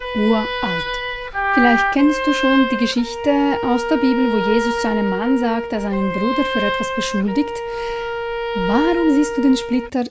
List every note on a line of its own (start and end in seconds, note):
0.00 1.30 B4
1.33 1.96 G4
1.96 2.95 C5
2.96 5.91 A#4
5.91 7.23 C5
7.26 9.90 A#4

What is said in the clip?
uralt. Vielleicht kennst du schon die Geschichte aus der Bibel, wo Jesus zu einem Mann sagt, der seinen Bruder für etwas beschuldigt. Warum siehst du den Splitter